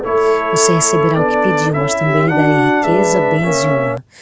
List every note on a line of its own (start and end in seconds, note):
0.00 1.15 A3
0.00 1.17 E4
0.00 1.98 A4
0.00 1.14 C#5
1.14 1.72 B3
1.14 1.73 D4
1.14 1.70 D5
1.72 2.29 C#4
1.72 2.28 E4
1.72 2.28 E5
2.04 2.31 G4
2.28 3.41 D4
2.28 2.83 D4
2.28 2.83 F#4
2.28 2.83 F#5
2.83 3.40 G#3
2.83 3.39 B4
2.83 3.96 E5
3.42 3.97 A#3
3.42 3.97 C#4
3.42 3.97 C#5